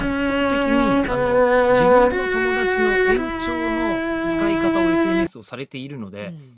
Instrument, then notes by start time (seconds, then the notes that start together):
cello
0.00 C#4
1.07 B3
2.11 F#4
3.16 E4